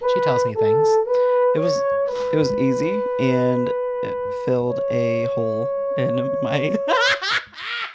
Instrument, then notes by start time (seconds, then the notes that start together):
horn
0.01 B4
0.55 A4
1.06 B4
1.56 C#5
2.07 B4
4.66 C#5